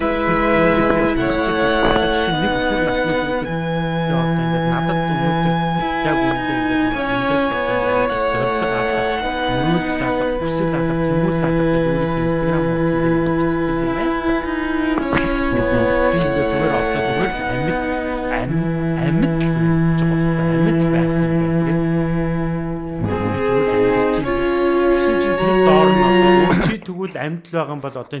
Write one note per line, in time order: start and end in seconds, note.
0.00 1.15 G#3
0.00 2.30 E4
0.00 1.15 B4
0.00 1.15 E5
1.15 2.31 A3
1.15 2.34 C#5
1.15 3.44 F#5
2.31 3.46 B3
2.31 3.45 D#4
2.31 6.93 B4
3.44 5.78 E3
3.44 9.21 E4
3.44 8.06 G#5
5.80 6.35 E4
6.35 6.93 D#4
6.93 7.51 C#4
6.93 9.21 C#5
7.52 8.09 B3
8.08 9.23 A3
8.08 10.39 F#5
9.21 10.39 B3
9.21 10.37 D#4
9.21 14.98 B4
10.39 13.86 E3
10.39 17.32 E4
10.39 16.16 G#5
13.86 14.43 E4
14.44 14.98 D#4
14.98 15.56 C#4
14.98 17.32 C#5
15.58 16.14 B3
16.14 17.29 A3
16.14 18.48 F#5
17.31 18.46 B3
17.31 18.47 D#4
17.31 23.07 B4
18.46 23.08 E3
18.46 23.04 E4
18.46 25.37 G#5
23.04 23.62 G#4
23.04 24.23 G#4
23.10 24.22 C4
23.66 24.24 D#4
24.22 25.37 C#4
24.22 25.38 F4
24.22 26.51 C#5
25.37 26.51 F#3
25.37 25.93 F#4
25.37 26.51 A#5
25.93 26.51 F4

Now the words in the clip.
тэр юун дээр би бас уншижсэн байхгүй. Одоо жишээ нь нэг өсвөр насны хүүхэд Тэгээ одоо ингээд надад өнөөдөр яг үүндээ ингээд нөгөө амьдралд одоо ингээд амьдрах зориг алга, мөрөөдөл алга, хүсэл алга, тэмүүлэл алга гэдэг өөрийнхөө инстаграм хуудсан дээр ингээд бичсэн юм байна л да. Би ингээд зүгээр одоо зүгээр л амьд амьд амьд л байна гэж байгаа байхгүй амьд л байх юм байна гэд. Би зүгээр л амьдарч ийн гэл. Тэгсэн чинь тэр доор нь одоо өө чи тэгвэл амьд л байгаа юм бол одоо